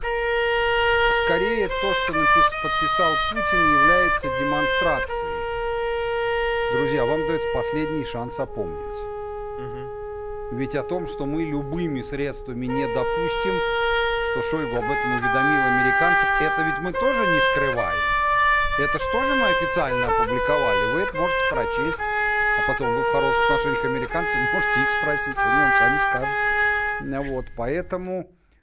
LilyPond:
\new Staff \with { instrumentName = "oboe" } { \time 4/4 \tempo 4 = 71 ais'2 c''8 d''8 dis''4 | d''4 c''4 ais'2~ | ais'2 gis'2~ | gis'2. ais'4~ |
ais'4. gis'8 g'2 | c''4 d''4. c''4 b'16 a'16 | b'4 c''8 ais'8 gis'4 ais'4~ | ais'8 gis'4. g'4 gis'4 | }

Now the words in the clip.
скорее то, что напис, подписал Путин, является демонстрацией. Друзья, вам дается последний шанс опомниться. Угу. Ведь о том, что мы любыми средствами не допустим, что Шойгу об этом уведомил американцев, это ведь мы тоже не скрываем. Это что же мы официально опубликовали? Вы это можете прочесть, а потом вы в хороших отношениях американцев можете их спросить, они вам сами скажут. Вот, поэтому